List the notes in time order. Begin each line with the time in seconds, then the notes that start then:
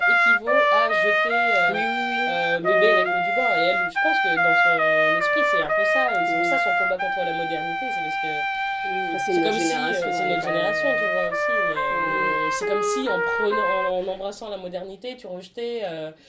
0.00 F5
0.46 D5
0.89 D#5
1.29 F5
1.73 G5
2.63 D#5
3.05 F5
3.94 G5
4.36 F5
4.78 D#5
5.20 D5
5.68 D#5
6.08 F5
6.98 G5
10.01 F5
10.45 D#5
11.30 D5
11.75 C5
12.61 G#4
13.06 A#4
13.50 C5